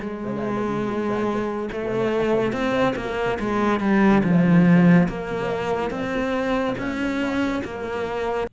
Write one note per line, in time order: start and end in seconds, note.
0.00 1.69 G#3
1.72 2.52 A3
2.52 2.94 C4
2.96 3.38 A#3
3.39 3.80 G#3
3.80 4.22 G3
4.23 5.08 F3
5.08 5.90 A#3
5.90 6.75 C4
6.78 7.62 C#4
7.64 8.47 A#3